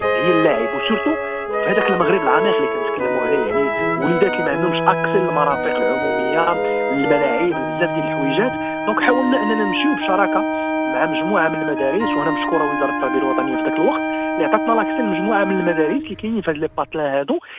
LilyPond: <<
  \new Staff \with { instrumentName = "trumpet" } { \time 4/4 \tempo 4 = 120 dis''4 e''2 dis''4 | cis''2 b'4 e''4 | fis''4 gis''2 fis''4~ | fis''4 f''2 g''4~ |
g''2 ais''4. gis''8 | g''2.~ g''8 gis''8 | ais''4 gis''4 g''2~ | g''1 | }
  \new Staff \with { instrumentName = "horn" } { \time 4/4 c''4 cis''2 b'4 | a'4. gis'8 fis'4 gis'4 | b'1 | fis'4 b'4 ais'2~ |
ais'1~ | ais'1~ | ais'1~ | ais'1 | }
  \new Staff \with { instrumentName = "trombone" } { \time 4/4 gis'2.~ gis'8 fis'8 | e'2 dis'4 e'4~ | e'8 dis'8 e'2 dis'4~ | dis'2 d'4 dis'4~ |
dis'2 f'2 | dis'1 | f'2. dis'4~ | dis'1 | }
  \new Staff \with { instrumentName = "tuba" } { \time 4/4 gis4 cis'2 gis4 | a2 b8 a8 gis8 e8 | b4 e2 b4 | ais4 gis4 ais4 dis4~ |
dis4 dis'4 d'2 | dis'1 | d'2 dis'2~ | dis'1 | }
>>